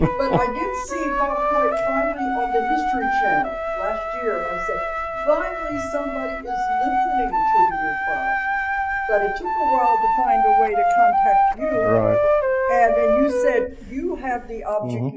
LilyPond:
\new Staff \with { instrumentName = "flute" } { \time 4/4 \tempo 4 = 140 b'2 cis''4 d''4 | e''4 fis''2 g''4 | e''1~ | e''2. fis''4~ |
fis''4 a''4 g''2~ | g''2 a''2 | g''4 f''4 g''4 dis''4 | d''4 c''4 d''4 b'4 | }